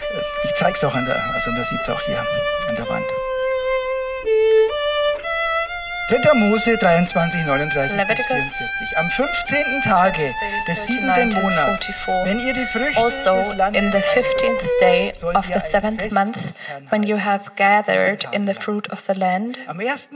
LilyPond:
\new Staff \with { instrumentName = "violin" } { \time 4/4 \tempo 4 = 127 d''2 e''2 | d''2 c''2~ | c''4 a'4 d''4 e''4 | f''2. g''4~ |
g''4 gis''4 g''4. f''8 | g''4 a''2 g''4 | e''4 fis''2.~ | fis''4 e''8 d''8 c''4 b'4 | }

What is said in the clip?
Ich zeige es auch an der, also man sieht es auch hier an der Wand. 3. Mose 23, 39 Leviticus bis 44. Am 15. Tage 23, des 39 siebenten Monats, 44. wenn ihr die Früchte Also, des Landes in the einbringt, 15th day of ihr the seventh month, des when you have gathered in the fruit of the land, Am ersten